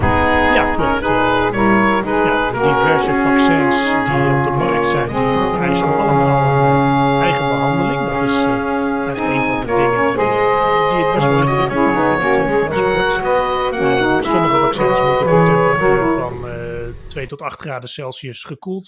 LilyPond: <<
  \new Staff \with { instrumentName = "oboe" } { \time 4/4 \tempo 4 = 118 gis'4. ais'8 b'4 cis''4 | b'4 ais'4 gis'2~ | gis'4 cis''4 dis''4 f''4~ | f''1~ |
f''2 gis''4 cis''4 | dis''2 f''8 dis''8 cis''4~ | cis''4 fis''4 dis''4 fis''4 | e''4 dis''4 cis''2 | }
  \new Staff \with { instrumentName = "saxophone" } { \time 4/4 dis'2 gis'4 ais'4 | gis'4 fis'2 f'8 dis'8 | f'2 gis'2~ | gis'1~ |
gis'2. ais'4 | c''2 cis''4 gis'4 | fis'8 gis'8 ais'4 b'4 fis'4 | gis'8 ais'8 b'2 ais'4 | }
  \new Staff \with { instrumentName = "saxophone" } { \time 4/4 b4. cis'8 dis'4 e'4 | dis'4 cis'2.~ | cis'2 c'4 cis'4~ | cis'1~ |
cis'2 dis'4 f'8 cis'8 | gis'2~ gis'8 fis'8 e'8 dis'8 | cis'4 fis'2 cis'8 dis'8 | e'4 fis'4 gis'4 fis'8 e'8 | }
  \new Staff \with { instrumentName = "double bass" } { \time 4/4 gis2. g4 | gis4 ais8 b8 cis'2 | cis4 ais4 gis8 fis8 f8 dis8 | cis1 |
cis'2 c'4 ais4 | gis2 cis4 cis'8 b8 | ais8 gis8 fis4 b4 ais4 | gis4 fis4 e4 fis4 | }
>>